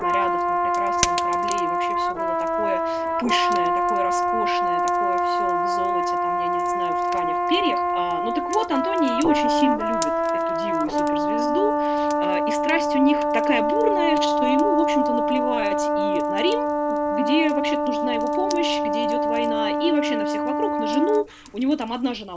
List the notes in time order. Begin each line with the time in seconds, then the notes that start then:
0.00 F4
2.15 E4
3.27 F4
8.70 E4
9.26 D4
9.78 E4
10.90 D4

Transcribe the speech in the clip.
нарядах на прекрасном корабле, и вообще все было такое такое пышное, такое роскошное, такое все в золоте, там, я не знаю, в тканях, перьях. А, ну так вот, Антоний ее очень сильно любит, эту диву и суперзвезду, а, и страсть у них такая бурная, что ему, в общем-то, наплевать и на Рим, где вообще нужна его помощь, где идет война, и вообще на всех вокруг, на жену. У него там одна жена